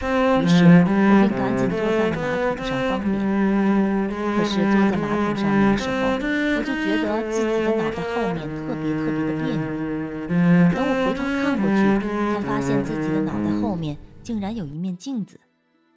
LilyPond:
\new Staff \with { instrumentName = "cello" } { \time 4/4 \tempo 4 = 140 c'4 f4 g4 c4 | a4 b4 c'4 g4~ | g4. gis4 g4 gis8~ | gis8 g4 c'4 d'4 dis'8~ |
dis'8 a2 ais4 dis8~ | dis1 | f4 c'4 cis'4 g4 | gis4 cis4 dis4 gis,4 | }